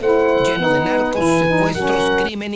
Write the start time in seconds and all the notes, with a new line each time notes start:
0.00 A3 E4 C5 F#5
0.58 B3 D#4 B4
1.15 E3 E4 G#5
1.47 D#4
1.73 F#3 C#4 A#4 F#5